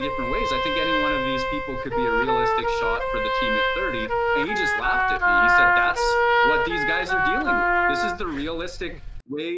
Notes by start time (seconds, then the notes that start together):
0.00 C5
1.90 A#4
2.26 A4
2.62 A#4
2.99 C5
4.09 A#4
4.47 G#4
4.82 F#4
5.20 F4
5.95 A#4
6.69 G#4
7.07 F#4
7.44 F4